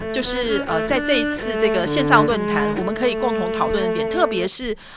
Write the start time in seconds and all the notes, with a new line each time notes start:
0.00 A3
0.24 B3
0.47 C#4
0.67 A3
0.92 D4
1.40 A3
1.84 D3
2.30 G#3
2.78 A3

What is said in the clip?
就是呃，在这一次这个线上论坛，我们可以共同讨论的点，特别是